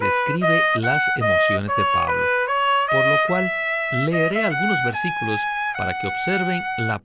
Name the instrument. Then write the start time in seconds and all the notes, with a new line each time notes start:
trumpet
0.00 B4
0.41 D#5
0.82 F#5
1.20 D#5
1.67 C#5
2.07 B4
2.47 C#5
2.88 D#5
3.28 E5
4.12 D#5
4.34 E5
4.50 F#5
4.93 G#5
5.74 F#5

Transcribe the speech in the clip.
describe las emociones de Pablo, por lo cual leeré algunos versículos para que observen la